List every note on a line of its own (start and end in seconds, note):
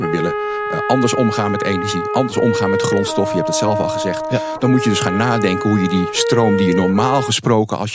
0.00 2.31 G#4
2.32 3.07 A#4
3.07 4.60 D#4
4.62 6.15 G#4
6.15 6.92 A#4
6.94 7.31 G#4